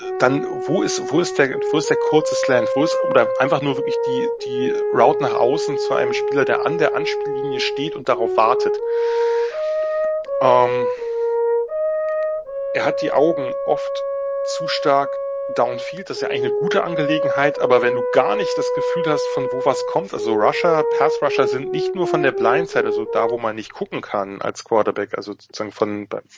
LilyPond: \new Staff \with { instrumentName = "horn" } { \time 4/4 \tempo 4 = 82 fis'2 gis'8 ais'8 c''4~ | c''4 ais'4 gis'2~ | gis'2. fis'8 gis'8 | ais'4 dis''4 cis''8 b'8 ais'4 |
dis''4 cis''2.~ | cis''2 gis'4 cis''4 | b'2.~ b'8 gis'8 | ais'4 gis'8 fis'8 f'8 g'8 gis'8 ais'8 | }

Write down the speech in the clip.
dann wo ist wo ist der wo ist der kurze Slant wo ist oder einfach nur wirklich die die Route nach außen zu einem Spieler der an der Anspiellinie steht und darauf wartet ähm, er hat die Augen oft zu stark downfield, das ist ja eigentlich eine gute Angelegenheit, aber wenn du gar nicht das Gefühl hast, von wo was kommt, also Rusher, Pass Rusher sind nicht nur von der Blindside, also da, wo man nicht gucken kann als Quarterback, also sozusagen von,